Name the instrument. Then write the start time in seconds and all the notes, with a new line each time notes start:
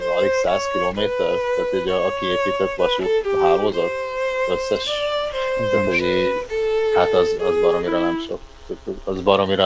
violin
0.00 C5
0.47 C#5
0.95 B4
1.87 C#5
2.78 B4
3.03 A4
3.23 G4
3.72 C5
4.86 D5
5.32 C5
5.99 B4
6.49 A4
7.38 G#4
7.86 E4